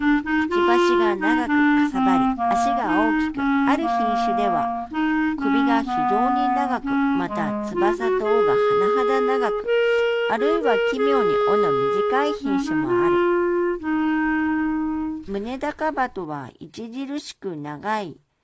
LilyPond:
\new Staff \with { instrumentName = "clarinet" } { \time 4/4 \tempo 4 = 126 d'8 dis'8 f'4. dis'8 d'4 | c'4 ais4 dis'4 cis'4 | ais2~ ais16 dis'4 cis'8.~ | cis'16 b2 cis'4 gis8.~ |
gis16 f'8 fis'8 gis'2~ gis'8.~ | gis'16 ais'4. gis'8 ais'8. gis'4~ | gis'2 cis'8 dis'8 f'4~ | f'4 dis'2. | }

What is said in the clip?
くちばしが長くかさばり、足が大きく、ある品種では、首が非常に長く、また翼と尾が甚だ長く、あるいは奇妙に尾の短い品種もある。胸高葉とは著しく長い